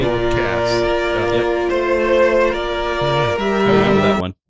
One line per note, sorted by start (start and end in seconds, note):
0.00 0.83 A#2
0.00 3.39 F4
0.00 1.69 A#4
0.00 1.70 D5
0.84 1.68 A#3
1.69 2.54 A3
1.69 2.50 C5
1.69 2.54 C5
2.50 3.37 A#3
2.50 4.19 A#4
2.50 3.38 D5
3.37 4.20 G3
3.37 4.20 G4
3.37 4.20 E5